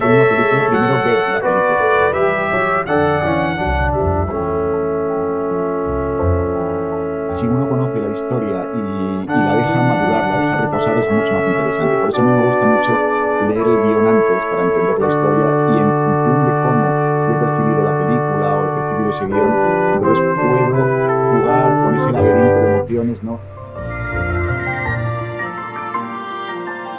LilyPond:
<<
  \new Staff \with { instrumentName = "trumpet" } { \time 4/4 \tempo 4 = 84 e''4 fis''4 d''4 e''4 | fis''4. e''2~ e''8~ | e''1~ | e''4 fis''2 e''4~ |
e''4 d''2 cis''4~ | cis''4 d''2.~ | d''2. b'4 | c''4 b'8 a'4. g'4 | }
  \new Staff \with { instrumentName = "horn" } { \time 4/4 cis''2 b'4. cis''8 | d''4 a'2.~ | a'1~ | a'1~ |
a'8 g'8 fis'4 gis'4 a'4~ | a'1~ | a'2. g'4~ | g'8 fis'8 g'4. fis'8 d'4 | }
  \new Staff \with { instrumentName = "trombone" } { \time 4/4 a'2 fis'4 g'4 | a'8 cis'8 d'4 cis'2~ | cis'1~ | cis'4 d'2~ d'8 cis'8~ |
cis'4 d'2 e'4~ | e'4 fis'2.~ | fis'2. d'4 | c'8 d'8 e'4 d'8. c'16 b4 | }
  \new Staff \with { instrumentName = "tuba" } { \time 4/4 a8 gis8 fis8 a8 b8 a8 g8 fis8 | d8 e8 fis8 g8 a2~ | a1~ | a4 d8 e8 fis8 d8 a4~ |
a4 b2 a4~ | a4 d2.~ | d2. g8 f8 | e8 d8 c4 d4 g,4 | }
>>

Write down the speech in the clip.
que en una película, primero ver la película. Si uno conoce la historia y, la deja madurar, la deja reposar, es mucho más interesante. Por eso a mí me gusta mucho leer el guion antes para entender la historia y en función de cómo yo he percibido la película o he percibido ese guion, entonces puedo jugar con ese laberinto de emociones, ¿no?